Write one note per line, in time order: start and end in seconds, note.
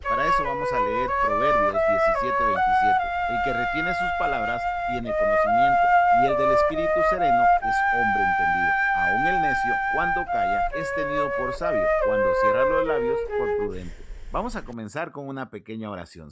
0.04 0.44 C#5
0.44 1.07 B4
1.07 1.29 C#5
1.29 1.71 D5
1.73 2.14 E5
2.14 2.55 C#5
2.55 2.98 F#5
2.98 5.02 F5
5.05 5.46 D#5
5.46 6.28 F5
6.28 6.71 D5
6.73 7.16 D#5
7.16 7.59 F5
7.61 10.26 G5
10.26 10.69 F5
10.71 11.57 C#5
11.60 12.01 D#5
12.01 12.84 C5
12.84 13.27 A#4
13.29 13.71 G#4